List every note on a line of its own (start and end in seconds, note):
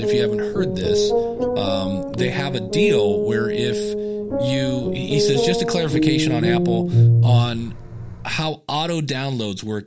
0.00 0.53 G#3
0.56 0.82 F#3
0.83 1.09 G#3
1.09 1.36 A#3
1.39 1.62 B3
1.62 2.15 C#4
2.16 2.70 F#3
2.70 4.29 G#3
4.30 4.83 C#4
4.84 5.09 F#3
5.09 5.35 G#3
5.35 5.88 A#3
5.90 6.41 D#3
6.41 6.91 F3
6.91 7.44 A#2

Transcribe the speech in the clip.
If you haven't heard this, um, they have a deal where if you, he says, just a clarification on Apple on how auto downloads work.